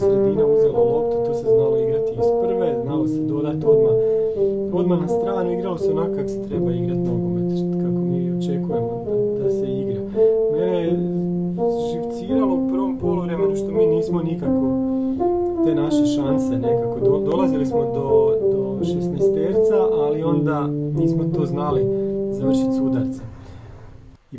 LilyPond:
\new Staff \with { instrumentName = "tuba" } { \time 4/4 \tempo 4 = 83 g8 a8 ais4 a4 ais4 | dis4 a4 g8 f8 ais4 | g4 f2. | ais8 gis8 g4 a4 f4 |
ais4 c'4 f8 g8 a8 f8 | c'4 f'8 e'8 d'8 c'8 ais8 g8 | c'8 ais8 a8 g8 f8 g8 a4 | d4 e8 f8 g4 c'4 | }